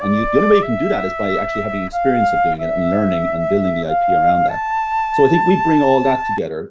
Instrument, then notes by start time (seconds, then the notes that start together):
flute
0.00 D5
0.62 E5
1.91 F5
2.58 E5
3.87 F5
4.48 A5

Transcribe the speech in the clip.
And you, the only way you can do that is by actually having experience of doing it and learning and building the IP around that. So I think we bring all that together.